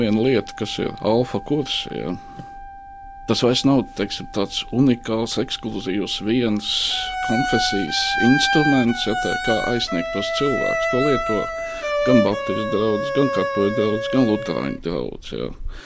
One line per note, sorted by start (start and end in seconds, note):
0.00 6.89 G5
6.90 7.87 F#5
7.87 8.86 G5
8.87 9.86 F#5
9.88 11.82 E5
11.82 12.31 D5
12.31 14.77 C#5